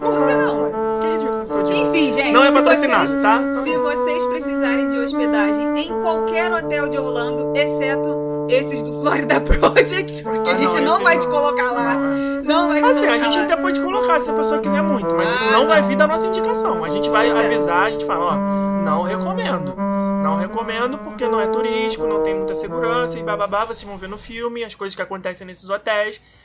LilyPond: \new Staff \with { instrumentName = "bassoon" } { \time 4/4 \tempo 4 = 82 d4 a4 d4 d'4 | cis'4 b4 cis'4 d'4 | a4 d2.~ | d2 a4 b4 |
cis'4 d'4. cis'8 b8 a8 | g8 e8 a8 g8 a4 d4~ | d4 g4 fis4 g4 | gis4 a4 dis4 e4 | }